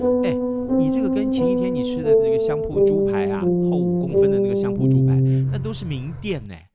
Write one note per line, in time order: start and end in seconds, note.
0.00 0.68 B3
0.69 1.37 C4
1.37 2.03 B3
2.03 2.71 A3
2.74 3.40 G3
3.40 4.08 F3
4.12 4.77 G3
4.77 5.45 C3